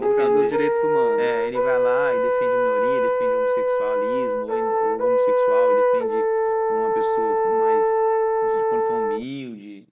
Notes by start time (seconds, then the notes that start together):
0.01 G#4
0.51 A#4
1.54 B4
4.48 A4
4.99 B4
6.00 A4